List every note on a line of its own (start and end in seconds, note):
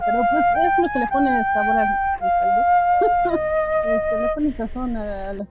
0.00 0.55 F5
0.55 0.81 G5
0.81 1.08 G#5
1.09 2.18 G5
2.20 3.29 F5
3.29 4.38 D#5